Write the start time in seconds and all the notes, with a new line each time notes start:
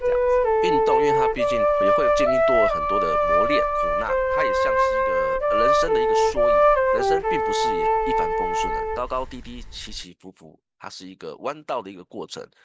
0.00 B4
0.44 A4
1.37 D5
2.26 E5
2.69 D5
4.07 C5
5.40 D5
5.87 A4
6.36 D5
6.75 C5
6.98 G4
7.23 A4